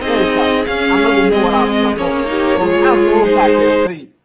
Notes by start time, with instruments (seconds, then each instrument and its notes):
0.00 cello C4, viola D#4, violin G#4 D#5
0.66 viola C#4, cello C#4, violin F5
1.30 cello G#3, viola C4, violin D#5
1.96 cello A#3, viola C#4, violin C#5
2.25 viola D#4, violin G4
2.59 cello G#3, viola F4, violin G#4
3.22 viola D#4, violin C5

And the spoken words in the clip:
ceelka annagu ma waraabsanno. Oo maxaa sababtaa keentay?